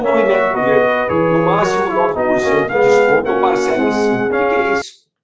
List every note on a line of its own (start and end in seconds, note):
0.00 0.54 A#3
0.00 0.29 C#4
0.00 0.54 C#5
0.00 0.55 E5
0.30 1.08 F#4
0.54 1.07 B3
0.54 1.62 B4
0.54 1.08 D#5
1.08 1.59 E3
1.08 1.62 G#4
1.08 2.16 C#5
1.59 2.13 F#3
1.59 1.89 F#4
1.59 1.89 A#4
1.89 2.14 E4
1.89 2.16 G#4
2.14 2.43 B3
2.14 2.41 D#4
2.14 2.69 F#4
2.14 2.69 D#5
2.41 2.70 A#3
2.41 2.68 C#4
2.69 3.23 G#3
2.69 3.24 B3
2.69 3.25 G#4
2.69 3.22 F5
3.23 3.75 A#3
3.23 3.76 C#4
3.23 3.77 F#4
3.23 4.32 F#5
3.75 4.30 G#3
3.75 4.28 C4
3.75 4.82 G#4
4.30 4.82 C#4
4.30 4.82 F5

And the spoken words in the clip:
movimento do governo. No máximo 9% de desconto ou parcela em 5%. O que, que é isso?